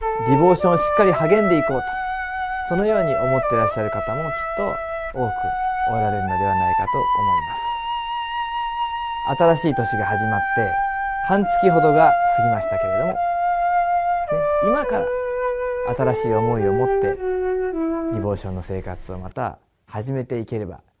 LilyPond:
\new Staff \with { instrumentName = "flute" } { \time 4/4 \tempo 4 = 105 a'4 d''4 e''4 fis''4~ | fis''4 e''4 d''8 e''4.~ | e''4 fis''2 a''4 | b''4 ais''2.~ |
ais''4 g''2. | f''2 e''4 f''4~ | f''4 d''4 b'2 | a'4 g'4 fis'4 e'4 | }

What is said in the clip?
ディボーションをしっかり励んでいこうとそのように思っていらっしゃる方もきっと多くおられるのではないかと思います。新しい年が始まって半月ほどが過ぎましたけれども、ね、今から新しい思いを持ってディボーションの生活をまた始めていければ